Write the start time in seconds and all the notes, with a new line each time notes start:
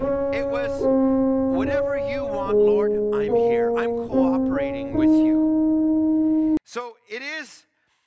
0.00 C#4
0.81 C4
1.64 C#4
2.46 G#3
3.28 A#3
4.12 C4
4.52 C#4
4.93 D#4